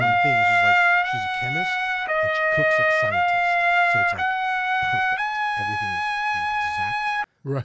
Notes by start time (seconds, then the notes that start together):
0.00 F5
1.03 F#5
2.07 D#5
3.11 F5
4.17 F#5
5.17 G#5